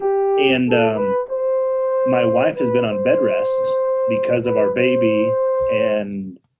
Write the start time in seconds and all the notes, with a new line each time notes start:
0.00 G4
0.67 A4
0.94 B4
1.29 C5
2.55 B4
2.88 C5
4.43 B4
4.75 C5